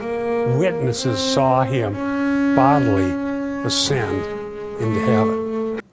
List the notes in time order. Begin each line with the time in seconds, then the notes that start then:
0.00 A#3
0.97 C4
1.92 C#4
3.88 G#3
4.83 A3